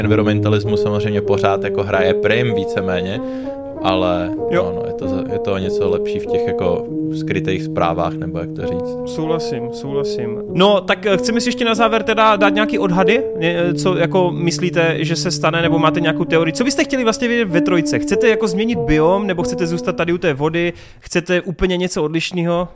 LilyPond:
\new Staff \with { instrumentName = "tuba" } { \time 4/4 \tempo 4 = 96 gis,4 gis4 g4 gis4 | ais4 c'8 cis'8 dis'4 ais4 | c'8 ais8 gis4 ais4 dis4~ | dis4.~ dis16 b4 ais4 gis16~ |
gis8. fis4 b4 cis'4 d'16~ | d'8. a4 d2~ d16~ | d4 d'4 cis'2 | d'4 a4 ais4 b4 | }